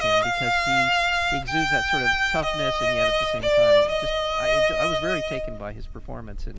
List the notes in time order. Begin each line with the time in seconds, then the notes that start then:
0.00 D#5
0.22 F5
1.47 G5
2.42 D#5
3.42 D5
3.88 D#5